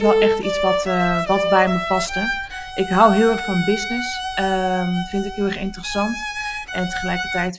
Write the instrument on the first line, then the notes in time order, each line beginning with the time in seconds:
violin
0.00 A4
0.43 D5
0.86 E5
1.26 D5
1.66 E5
2.07 G5
2.49 F#5
5.82 G#5
6.67 F#5